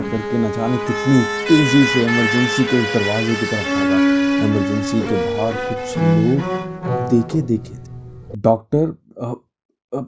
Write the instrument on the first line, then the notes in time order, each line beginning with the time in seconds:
double bass
0.00 G#3
3.63 C#4
5.04 A#3
5.51 B3
5.95 E3
6.40 F#3
6.86 B2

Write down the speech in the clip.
करके न जाने कितनी तेज़ी से इमरजेंसी के उस दरवाजे की तरफ़ भागा। इमरजेंसी के बाहर कुछ लोग देखे देखे थे। डॉक्टर